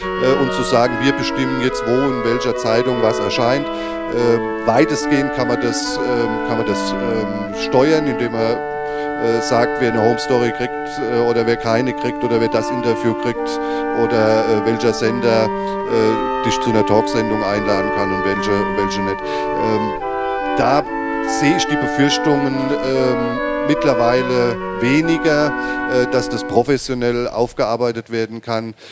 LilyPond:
<<
  \new Staff \with { instrumentName = "flute" } { \time 4/4 \tempo 4 = 72 cis''8 dis''8 e''2 dis''4 | e''4 cis''4 fis''2 | e''2 fis''2~ | fis''2 a''2 |
g''2 ais''4 a''4~ | a''8 ais''8 a''4 ais''4 a''4 | g''4 a''8 g''8 fis''4 e''4 | d''4 cis''4 b'2 | }
  \new Staff \with { instrumentName = "oboe" } { \time 4/4 ais'4 gis'8 ais'8 b'8 cis''8 b'4~ | b'4 a'2 b'4~ | b'4 a'2.~ | a'2. d''4~ |
d''2. dis''4 | d''2.~ d''8 c''8 | b'4 a'2 b'8 cis''8~ | cis''8 b'4 ais'8 fis'2 | }
  \new Staff \with { instrumentName = "clarinet" } { \time 4/4 fis'4 e'4 gis'4 fis'4 | e'2 d'2~ | d'4 cis'4 d'2~ | d'2. f'4 |
d'2 g'2~ | g'4 fis'4 g'4 fis'4 | g'8 fis'8 e'4 d'4. cis'8 | d'8 e'8 fis'4 d'2 | }
  \new Staff \with { instrumentName = "bassoon" } { \time 4/4 fis4 cis'4 b4. a8 | gis4 a4 d'8 cis'8 b8 a8 | g4 a4 d2~ | d2 d'2 |
ais4 a4 g4 c'4 | d'4 d4 g4 d4 | e'8 d'8 cis'4 d'8 b8 gis8 ais8 | b4 fis4 b,2 | }
>>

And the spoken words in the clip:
äh, und zu sagen, wir bestimmen jetzt, wo in welcher Zeitung was erscheint. Äh, weitestgehend kann man das, ähm, kann man das ähm, steuern, indem man sagt, wer eine Home Story kriegt oder wer keine kriegt oder wer das Interview kriegt oder welcher Sender dich zu einer Talksendung einladen kann und welche, welche nicht. Ähm, da sehe ich die Befürchtungen mittlerweile weniger, äh, dass das professionell aufgearbeitet werden kann.